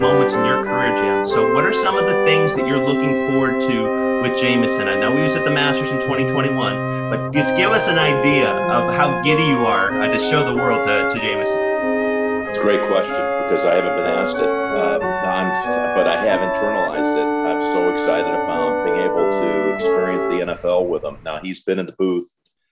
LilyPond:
<<
  \new Staff \with { instrumentName = "trumpet" } { \time 4/4 \tempo 4 = 94 g'8 a'8 b'4 c''4 d''4 | e''2 dis''2~ | dis''2.~ dis''8 g''8~ | g''8 gis''2 cis''4 dis''8 |
fis''8 f''4 dis''2~ dis''8~ | dis''8 f''2 fis''4 a''8~ | a''8 gis''4 a''4 fis''4.~ | fis''2 e''2 | }
  \new Staff \with { instrumentName = "horn" } { \time 4/4 d'4 g'4. fis'8 g'4~ | g'1~ | g'2.~ g'8 c''8~ | c''2~ c''8 ais'4 gis'8~ |
gis'4. g'4 gis'4 c''8~ | c''8 cis''2.~ cis''8~ | cis''8 d''4 cis''4 a'4.~ | a'4 b'2 a'8 g'8 | }
  \new Staff \with { instrumentName = "trombone" } { \time 4/4 b8 c'8 d'4 c'4 b4 | c'1~ | c'2.~ c'8 dis'8~ | dis'8 f'2. dis'8~ |
dis'8 cis'4 dis'2 gis'8~ | gis'2~ gis'8 cis'4 fis'8~ | fis'4. e'4 d'4.~ | d'2. cis'4 | }
  \new Staff \with { instrumentName = "tuba" } { \time 4/4 g2 a4 g4 | c'1~ | c'4. c2 c'8 | ais8 gis8 g8 f4 ais4 c'8~ |
c'8 cis'2 c'4 gis8~ | gis8 cis'4. b8 a8 gis8 fis8~ | fis8 b4 cis'4 d'4.~ | d'8 cis'8 b8 a8 g4 a4 | }
>>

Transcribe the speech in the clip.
moments in your career, Jim. So, what are some of the things that you're looking forward to with Jameson? I know he was at the Masters in 2021, but just give us an idea of how giddy you are uh, to show the world to, to Jameson. A great question because I haven't been asked it. Um, I'm, but I have internalized it. I'm so excited about being able to experience the NFL with him. Now he's been in the booth